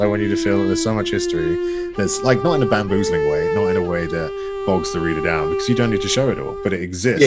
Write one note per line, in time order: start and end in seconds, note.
0.01 0.97 E4
0.97 1.94 F4
1.94 2.88 G4
2.88 3.85 A4
3.85 6.76 G4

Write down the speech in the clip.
I want you to feel that there's so much history that's like not in a bamboozling way, not in a way that bogs the reader down, because you don't need to show it all, but it exists.